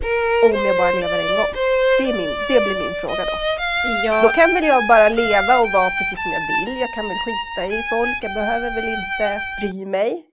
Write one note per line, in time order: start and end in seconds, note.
0.02 0.52 A#4
0.52 1.01 C5
1.01 1.52 D5
1.54 2.04 C5
2.04 3.07 D5
3.08 3.58 D#5
3.58 4.09 F5
4.10 4.61 G5
4.61 5.13 G#5
5.16 5.63 F5
5.63 6.14 G5
6.16 6.65 A5
6.65 7.68 A#5
7.69 8.21 G#5
8.21 9.72 G5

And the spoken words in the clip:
om jag bara lever en gång? Det, är min, det blir min fråga då. Ja. Då kan väl jag bara leva och vara precis som jag vill. Jag kan väl skita i folk. Jag behöver väl inte bry mig.